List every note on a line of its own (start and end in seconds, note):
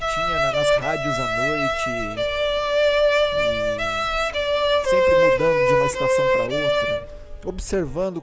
0.00 0.53 E5
0.53 0.80 D5
0.81 2.16 E5
2.16 3.78 D5
3.78 4.32 E5
4.33 4.84 D5
4.84 5.38 C5
5.38 5.92 B4
5.94 6.48 C5
6.50 7.04 D5